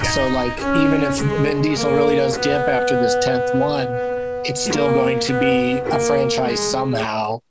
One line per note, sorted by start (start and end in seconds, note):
0.00 0.59 D#4
0.59 1.18 C#4
1.19 1.76 G#3
1.76 2.35 A#3
2.35 4.71 B3
4.72 5.27 A#3
5.27 5.86 B3
5.89 6.46 A#3
6.46 7.04 G#3